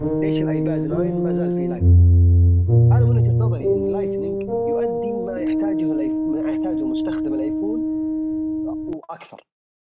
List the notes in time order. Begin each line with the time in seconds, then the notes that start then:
0.00 D#3
0.90 F3
1.79 F2
2.67 A#2
3.61 G3
4.47 A#3
5.35 D#4